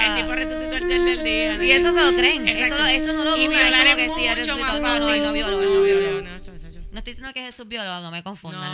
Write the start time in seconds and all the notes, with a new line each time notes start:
0.00 D#4
0.79 F4
1.17 D#4
1.57 F4
2.33 D#4
4.71 D4
5.44 G4